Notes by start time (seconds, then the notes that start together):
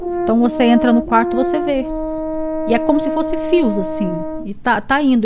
0.00 F4
0.38 D#4
1.06 F4
1.73 D#4